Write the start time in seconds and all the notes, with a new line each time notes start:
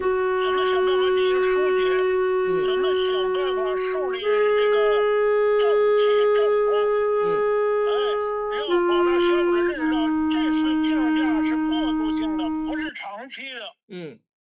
0.00 F#4
4.21 G#4
8.67 F4
9.75 D#4